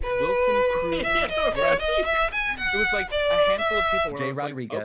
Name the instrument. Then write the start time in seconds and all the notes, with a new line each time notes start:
violin
0.03 B4
1.03 E5
1.28 D#5
1.55 C#5
1.79 D#5
2.05 E5
2.32 G#5
2.57 F#5
3.11 D5
3.58 E5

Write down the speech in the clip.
wilson cruz Yeah, Yes. it was like a handful of people were Jay always like, Rodriguez.